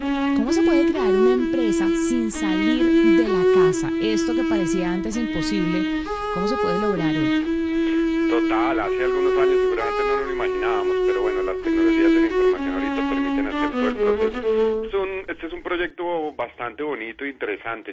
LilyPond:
\new Staff \with { instrumentName = "viola" } { \time 4/4 \tempo 4 = 129 cis'4 e'4 fis'4 e'4~ | e'4 dis'4 e'4 fis'4 | e'2. dis'4~ | dis'4 gis'2 dis'4 |
e'2. fis'4~ | fis'4 gis'4 fis'2~ | fis'4 e'4. fis'8 cis'4~ | cis'4 d'8 b8 gis8 a16 b16 a4 | }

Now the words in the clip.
¿Cómo se puede crear una empresa sin salir de la casa? Esto que parecía antes imposible, ¿cómo se puede lograr hoy? Total, hace algunos años seguramente no nos lo imaginábamos, pero bueno, las tecnologías de la información ahorita permiten hacer todo el proceso. Este es un, este es un proyecto bastante bonito e interesante.